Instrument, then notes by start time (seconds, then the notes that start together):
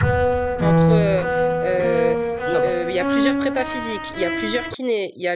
double bass
0.01 B3
0.60 E3
1.20 B3
1.81 A#3
2.38 B3
2.97 C#4
3.55 D#4
4.13 E4